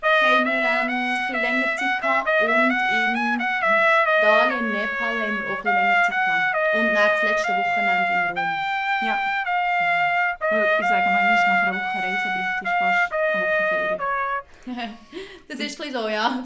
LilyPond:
\new Staff \with { instrumentName = "trumpet" } { \time 4/4 \tempo 4 = 133 dis''4 e''4 fis''4 e''4 | fis''8 e''8 dis''8 e''8 fis''4 gis''8 fis''8 | e''4 dis''4 cis''2~ | cis''8 f''4 fis''4 dis''4.~ |
dis''8 f''2 g''4.~ | g''4 f''2 dis''4 | f''2 fis''2 | f''4 dis''2 cis''4 | }